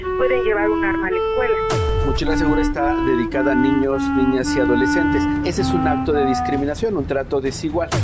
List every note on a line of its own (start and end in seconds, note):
0.00 0.53 F#4
0.53 1.08 E4
1.08 2.19 A4
2.22 2.74 D4
2.74 3.30 E4
3.30 3.85 D4
3.87 4.41 C#4
4.41 5.52 D4
5.53 6.09 C4
6.09 6.64 B3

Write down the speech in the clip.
pueden llevar un arma a la escuela. Mochila Segura está dedicada a niños, niñas y adolescentes. Ese es un acto de discriminación, un trato desigual.